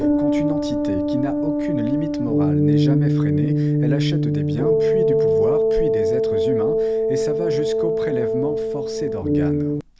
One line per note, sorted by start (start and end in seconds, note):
0.00 2.26 D4
2.26 4.57 D3
4.60 9.22 A3
9.22 9.79 D3